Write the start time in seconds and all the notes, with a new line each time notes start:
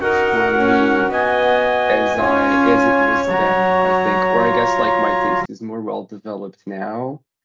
0.00 D#4 F#4 A#4 F#5
0.55 C#4
1.08 B3 D#5 G#5
2.17 C#4 F4 C#5
3.27 F#3 F#4 A#5
4.37 F4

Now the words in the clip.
for me as I as it was then, I think. Or I guess like my taste is more well developed now.